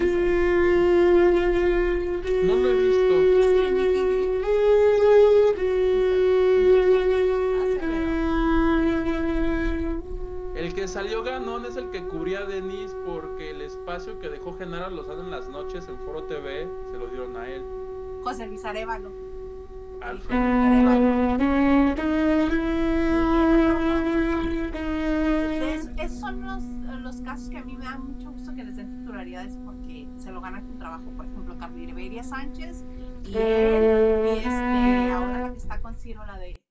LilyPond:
\new Staff \with { instrumentName = "viola" } { \time 4/4 \tempo 4 = 54 f'2 fis'2 | gis'4 fis'2 e'4~ | e'4 fis'2.~ | fis'1~ |
fis'2~ fis'16 b4 cis'8 dis'16~ | dis'16 e'2 dis'4 b8.~ | b1~ | b2 a4 b4 | }